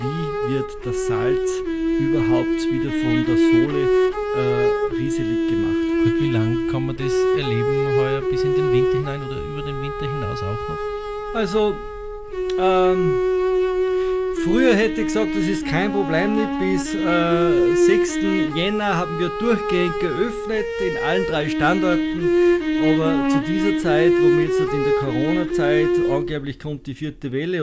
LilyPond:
\new Staff \with { instrumentName = "viola" } { \time 4/4 \tempo 4 = 73 gis'4 fis'4 e'4. dis'8 | e'8 fis'8 gis'4 e'2~ | e'8 fis'8 gis'4 fis'4 gis'4~ | gis'2. fis'4~ |
fis'4. e'8 dis'4 cis'4~ | cis'8 dis'8 f'4 dis'8 gis'4.~ | gis'4 ais'4 dis'4 f'8 dis'8 | cis'8 dis'8 f'8. fis'16 gis'8 dis'8 f'4 | }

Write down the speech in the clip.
wie wird das Salz überhaupt wieder von der Sohle äh, rieselig gemacht. Gut, wie lang kann man das erleben heuer bis in den Winter hinein oder über den Winter hinaus auch noch? Also, ähm, Früher hätte ich gesagt, das ist kein Problem nicht. Bis äh, 6. Jänner haben wir durchgehend geöffnet in allen drei Standorten. Aber zu dieser Zeit, wo wir jetzt in der Corona-Zeit, angeblich kommt die vierte Welle